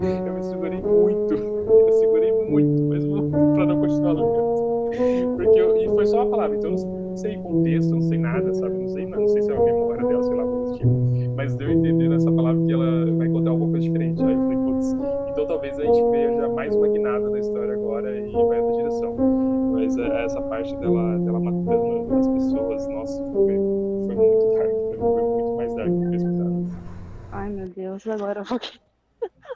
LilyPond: \new Staff \with { instrumentName = "tuba" } { \time 4/4 \tempo 4 = 72 fis4 gis4 a4 d4 | d'4 ais4 b8 a8 gis4 | fis4 e4 fis4 gis8 ais8 | b4 b,4 e2~ |
e4 c'4 cis'4 ais4 | gis2 ais4 c'4 | cis'4 f4 ais8 c'8 cis'4 | g4 a4 ais4 f4 | }